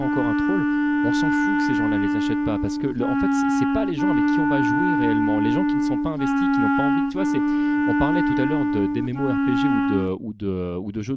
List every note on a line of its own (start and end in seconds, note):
0.00 2.93 D4
2.96 3.93 C#4
3.93 6.14 D4
6.14 7.11 C#4
7.11 9.08 D4
9.11 10.08 C#4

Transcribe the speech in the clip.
encore un troll. On s'en fout que ces gens-là les achètent pas parce que, le- en fait, c'est, c'est pas les gens avec qui on va jouer réellement, les gens qui ne sont pas investis, qui n'ont pas envie. Tu vois, c'est, on parlait tout à l'heure de, des MMORPG ou de, ou de, ou de jeux